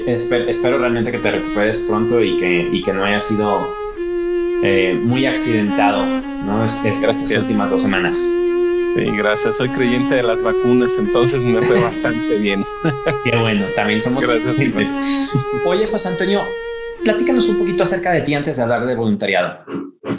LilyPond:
\new Staff \with { instrumentName = "viola" } { \time 4/4 \tempo 4 = 106 f'2 dis'4 f'4~ | f'4 gis'2 f'4~ | f'4 dis'4 cis'8 c'8 cis'4~ | cis'4 c'4 f'2 |
gis'4 cis'4 fis'4. f'8 | fis'4 dis'4 gis'2 | ais'4 dis'4 cis'4 gis'4 | ais'2 f'2 | }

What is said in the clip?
espero, realmente que te recuperes pronto y que, y que no haya sido eh, muy accidentado ¿no? estas últimas dos semanas. Sí, gracias. Soy creyente de las vacunas, entonces me fue bastante bien. Qué bueno, también somos creyentes. Oye, José Antonio, platícanos un poquito acerca de ti antes de hablar de voluntariado.